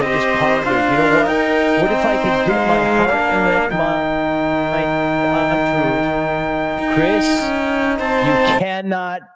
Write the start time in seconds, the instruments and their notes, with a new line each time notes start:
0.00 cello C4, trombone G4, viola C5, trumpet D#5
0.63 cello D4, trombone F4, trumpet F5
0.95 viola A#4
1.22 trombone D#4, cello D#4, trumpet G5
1.86 cello C4, viola C5
2.48 cello G#3, trumpet F5
3.09 cello A#3, trombone D4, viola A#4
3.70 cello D#3, trombone D#4, trumpet G5
6.78 cello D#4
7.40 cello C#4
7.99 cello C4, viola C5, trumpet A5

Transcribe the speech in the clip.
I just pondered. You know what? What if I could get my heart and my mind on truth? Chris, you cannot